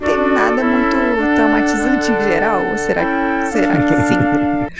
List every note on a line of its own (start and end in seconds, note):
0.00 0.58 D4
0.00 0.58 F#4
0.00 4.69 A4
0.00 0.57 D5
0.57 1.18 C#4
0.57 1.14 E4
0.57 1.16 E5
1.14 2.90 D4
1.14 1.77 D4
1.14 2.95 F#5
1.77 2.94 D3
2.95 3.51 C#4
2.95 3.51 E4
2.95 3.50 G5
3.50 4.69 D4
3.50 4.68 F5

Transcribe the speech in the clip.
teve nada muito traumatizante em geral. Ou será que, será que sim?